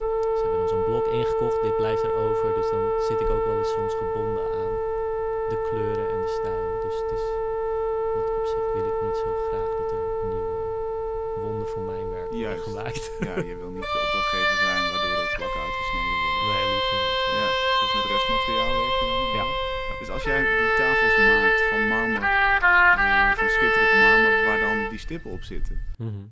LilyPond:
\new Staff \with { instrumentName = "oboe" } { \time 4/4 \tempo 4 = 77 a'1~ | a'1~ | a'1~ | a'1~ |
a'4.~ a'16 d''2 c''16~ | c''1~ | c''2 a'2~ | a'8 g'8 f'8 g'8 a'2 | }